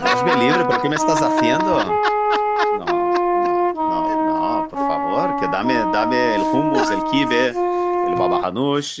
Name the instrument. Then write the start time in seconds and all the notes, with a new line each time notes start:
saxophone
0.00 B3
0.95 D#4
1.85 G#4
2.83 F4
3.73 D#4
4.70 C#4
5.60 D#4
7.49 F4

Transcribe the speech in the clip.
déjame libre. ¿Pero qué me estás haciendo? No, no, no, no, por favor, que dame, dame el hummus, el kibe, el baba hanush,